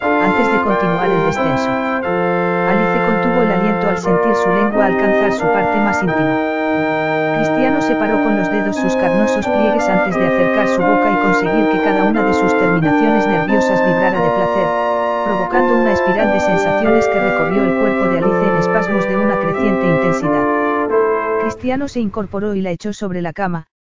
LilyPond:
<<
  \new Staff \with { instrumentName = "trumpet" } { \time 4/4 \tempo 4 = 89 f''4 g''2 f''4~ | f''2 d''4 dis''4 | f''4 g''2.~ | g''4 gis''4 g''8 f''8 dis''4 |
f''4 g''4 f''4 g''4 | a''4 ais''2 a''4 | g''4 f''4 e''4 d''4~ | d''4 e''4 d''4 c''4 | }
  \new Staff \with { instrumentName = "horn" } { \time 4/4 a'4 d''8 ais'8 c''2~ | c''2 ais'4 g'4 | ais'1~ | ais'4 c''4 d''4 c''4~ |
c''8 ais'4. a'4 ais'4 | c''4 d''2 c''4 | d''2 c''2 | b'4 c''4 a'2 | }
  \new Staff \with { instrumentName = "trombone" } { \time 4/4 f'2 e'4 a'4~ | a'2 f'4 dis'4 | d'4 dis'2.~ | dis'2 d'4 g'4 |
f'4 dis'8 d'8 c'4 d'4 | dis'4 f'2~ f'8 e'8 | d'4 g'2 a'4 | g'2 f'4 e'4 | }
  \new Staff \with { instrumentName = "tuba" } { \time 4/4 d'8 c'8 ais8 g8 c'4 f4~ | f2 ais4 c'4 | ais4 dis'4 dis4 dis'4 | d'4 c'4 b4 c'4 |
d'4 dis'2 d'4 | c'4 ais2 f'4 | b8 g8 a8 b8 c'4 f4 | g4 c'4 d'4 a4 | }
>>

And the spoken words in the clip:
antes de continuar el descenso. Alice contuvo el aliento al sentir su lengua alcanzar su parte más íntima. Cristiano separó con los dedos sus carnosos pliegues antes de acercar su boca y conseguir que cada una de sus terminaciones nerviosas vibrara de placer, provocando una espiral de sensaciones que recorrió el cuerpo de Alice en espasmos de una creciente intensidad. Cristiano se incorporó y la echó sobre la cama,